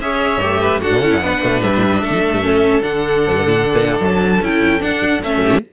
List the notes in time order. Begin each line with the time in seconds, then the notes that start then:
0.00 C#4 G#4 C#5 E5
0.41 A3 G4
0.60 B4
0.81 D4 F#4 A4 F#5
1.01 C#4 E4
1.21 B3 D4 B4
1.41 A3
1.62 G3 E5
2.01 A3 A4
2.41 C#4
2.81 D3 D4 F#5
4.00 F#3 A5
4.41 C#4 E4 G5
4.80 D4 F#5
5.22 A3 C#4 E5
5.42 G4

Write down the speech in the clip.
en nous disant, bah, comme il y a deux équipes, euh, bah, il y avait une paire euh, qui était un peu plus rodée.